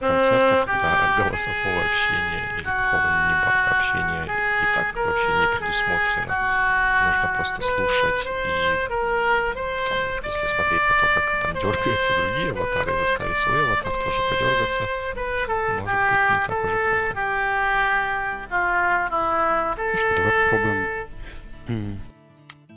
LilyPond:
\new Staff \with { instrumentName = "oboe" } { \time 4/4 \tempo 4 = 91 c'4 g'4 gis'2 | fis'2~ fis'8 gis'4 ais'8~ | ais'8 gis'4 fis'2 b'8~ | b'8 c''4 ais'4 c''4 d''8~ |
d''4. c''4. b'8 c''8 | d''4 c''2 b'8 a'8 | g'4 a'4 g'2 | f'4 e'4 a'2 | }